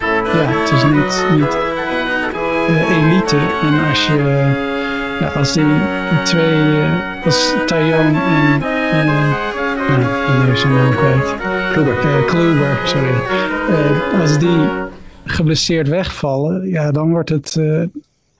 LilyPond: <<
  \new Staff \with { instrumentName = "oboe" } { \time 4/4 \tempo 4 = 129 a'8 b'8 cis''4 dis''4 e''8. fis''16~ | fis''4 gis''2 fis''4~ | fis''4 f''2. | fis''1~ |
fis''8 gis''4 a''4 gis''4. | fis''8 f''8 dis''8 f''4 cis''4.~ | cis''8 fis''4 dis''4 e''8 dis''4 | cis''4 b'2 ais'4 | }
  \new Staff \with { instrumentName = "trumpet" } { \time 4/4 e'4 a'8 cis''8 b'8 a'8 gis'8. a'16 | b'8. a'16 gis'4 cis''8 c''8 cis''4 | c''4 gis'2. | ais'2.~ ais'8 b'8~ |
b'4. cis''4 dis''4 c''8~ | c''8 cis''8 c''8 cis''4 gis'4 fis'8 | gis'8 ais'4 b'2~ b'8~ | b'8 ais'4 gis'4. fis'4 | }
  \new Staff \with { instrumentName = "cello" } { \time 4/4 cis'8 d'8 e'4 fis'4 b8 e'8~ | e'8 dis'8 e'2 dis'8 cis'8 | dis'4 cis'2.~ | cis'2.~ cis'8 dis'8~ |
dis'8 e'2 dis'4 gis'8~ | gis'4 fis'8 gis'4 f'8 dis'8 cis'8~ | cis'8 fis'2 gis'4.~ | gis'8 fis'16 dis'4~ dis'16 f'4 cis'4 | }
  \new Staff \with { instrumentName = "bassoon" } { \time 4/4 a,4 a8 gis8 fis4 e4 | b,4 e4 a2 | gis4 cis2. | fis2.~ fis8 b8~ |
b8 e'8 dis'8 cis'4 c'4 gis8~ | gis8 cis'2~ cis'8 b8 ais8 | gis8 fis4 b8 ais8 gis8 fis8 f8~ | f8 fis8 gis4 cis4 fis4 | }
>>